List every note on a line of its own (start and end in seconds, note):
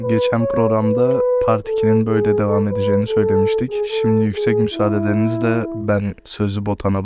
0.00 0.37 B4
0.37 0.78 C#5
0.80 1.62 B4
1.64 2.05 A4
2.05 2.46 G#4
2.46 2.66 A4
2.68 3.05 B4
3.05 3.67 A4
3.68 3.89 G#4
3.89 4.30 A4
4.33 4.71 G#4
4.71 5.94 E4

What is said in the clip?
Geçen programda Part 2'nin böyle devam edeceğini söylemiştik. Şimdi yüksek müsaadelerinizle ben sözü Botan'a